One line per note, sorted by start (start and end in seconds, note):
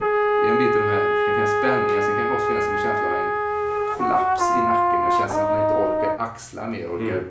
0.00 3.97 G#4
3.99 4.39 F#4
4.39 5.27 F4
5.32 6.18 D#4